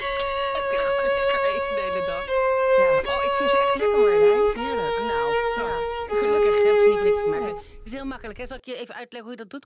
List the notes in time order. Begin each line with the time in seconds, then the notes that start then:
0.00 C#5
2.27 C5
3.05 C#5
3.79 G#4
4.56 A#4
6.08 G#4